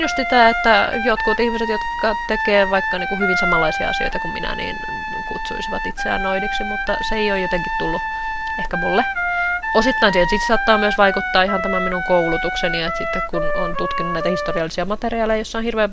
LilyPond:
\new Staff \with { instrumentName = "trumpet" } { \time 4/4 \tempo 4 = 131 f''2 g''8 a''8 ais''4~ | ais''4 a''8 ais''8 a''8 g''8 f''4 | g''4 a''2.~ | a''4 g''2 a''4~ |
a''2. g''4 | f''4 a''4 ais''4 g''4 | fis''4 e''4 fis''2 | e''4 d''4 cis''4 d''4 | }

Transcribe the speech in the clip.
just sitä, että jotkut ihmiset, jotka tekee vaikka niin kuin hyvin samanlaisia asioita kuin minä, niin kutsuisivat itseään noidiksi, mutta se ei ole jotenkin tullut ehkä mulle osittain siihen sitten saattaa myös vaikuttaa ihan tämä minun koulutukseni, että sitten kun on tutkinut näitä historiallisia materiaaleja, jossa on hirveän